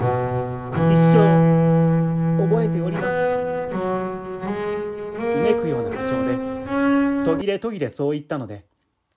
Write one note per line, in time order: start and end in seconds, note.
0.00 0.74 B2
0.75 2.97 E3
3.00 3.71 B3
3.71 4.45 F#3
4.46 5.18 G#3
5.18 5.92 A#3
5.94 6.66 C4
6.66 7.40 C#4